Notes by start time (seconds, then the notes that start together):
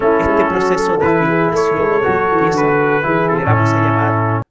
0.00 A3 C#4 E4 A4
0.27 G#3
0.50 F#3 F#4
0.75 A4
1.00 E3 E4 B4
1.28 G#4
1.51 A3 A4 C#5
1.77 G#3
2.03 F#3 F#4
2.31 E3
2.51 D3 B4
3.02 E3 E4 G#4
3.28 A4
3.43 A2 C#4 E4